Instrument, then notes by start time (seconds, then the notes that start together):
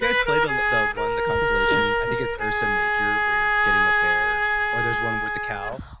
oboe
0.01 B4
0.25 A#4
0.47 G#4
0.95 A#4
2.38 G#4